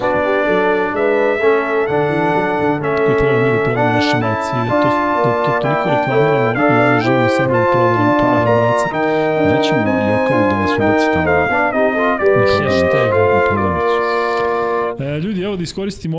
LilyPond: <<
  \new Staff \with { instrumentName = "trumpet" } { \time 4/4 \tempo 4 = 128 d''2 e''2 | fis''2 e''2 | fis''4 a''2. | g''2 f''4 g''4 |
a''2 ais''4 g''4~ | g''4 gis''2 g''4 | f''4 dis''4 d''4 dis''4 | f''4 d''2. | }
  \new Staff \with { instrumentName = "horn" } { \time 4/4 fis'8 g'8 a'4 b'4 a'4~ | a'1~ | a'2 d''2~ | d''4 cis''4 d''4 c''4~ |
c''4 d''2 ais'4~ | ais'4 c''4. ais'4. | c''8 d''8 g'8 a'8 b'4 c''4~ | c''4 ais'2. | }
  \new Staff \with { instrumentName = "trombone" } { \time 4/4 d'2. cis'4 | d'2 cis'2 | d'4 e'4 f'2 | e'8 d'8 e'4 a'4 g'4 |
f'2. dis'4~ | dis'2 f'4 dis'4~ | dis'8 d'8 dis'8 f'8 g'2 | f'1 | }
  \new Staff \with { instrumentName = "tuba" } { \time 4/4 b4 fis4 gis4 a4 | d8 e8 fis8 d8 a2 | d'4 cis'4 d'4 ais4~ | ais4 a4 d'4 e'4 |
f'4 d'4 ais4 dis4 | d'4 c'4 d'4 dis'4 | a8 b8 c'4 g4 c'8 ais8 | a4 ais2. | }
>>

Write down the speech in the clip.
100. Tako je trebalo mi da prodamo naše majice i da to, da to toliko reklamiramo i da onda živimo samo od prodara, pa, prodaje majica. Daćemo Jokaru da nas ubaci tamo na, na hashtag. U prodavnicu. E, ljudi, evo da iskoristimo